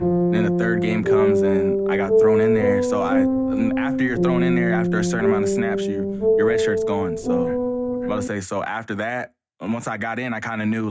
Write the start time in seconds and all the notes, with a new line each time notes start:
0.00 F3
1.04 G3
2.07 A3
2.59 B3
3.09 C4
4.16 F3
5.19 G3
6.20 A3
7.25 B3